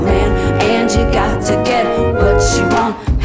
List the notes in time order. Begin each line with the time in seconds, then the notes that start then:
0.00 F#3 C#4 F#4 A#4
1.40 B3 D#4 D#5
1.76 A#3 F4 G#4
1.95 F#4 A#4
2.12 G#3 G#4 B4 F5
2.47 C#4 F4 A#4
2.68 G#4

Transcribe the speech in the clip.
man and you got to get what you want